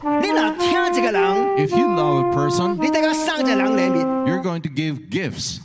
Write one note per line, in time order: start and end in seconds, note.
0.03 0.26 D4
0.26 0.54 D#4
0.55 1.10 F4
1.11 1.67 G4
1.67 2.75 F4
2.75 3.31 D#4
3.34 4.44 C4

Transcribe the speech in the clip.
你若听一个人， If you love a person, 你得个生一个人礼物。you're going to give gifts.